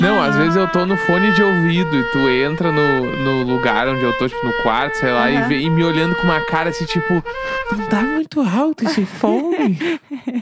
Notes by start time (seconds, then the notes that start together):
0.00 G4
0.25 F4
0.45 E4
0.88 A4
1.75 A#4
2.61 A4
3.02 C5
3.47 A#4
3.84 C5
4.30 A#4
4.75 A4
5.62 A#4
6.88 A4
7.25 A#4
7.32 C5
7.65 A#4
7.77 A4